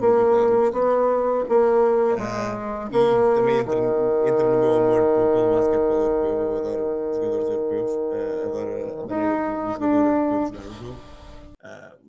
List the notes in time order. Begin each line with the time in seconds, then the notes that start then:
0.00 A#3
0.72 B3
1.49 A#3
2.17 G#3
2.92 A#3
3.65 D#3
9.09 D#4
9.79 D4